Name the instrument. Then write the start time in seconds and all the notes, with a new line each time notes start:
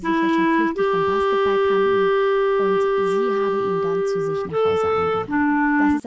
clarinet
0.02 E4
0.74 G4
4.50 A4
5.27 D4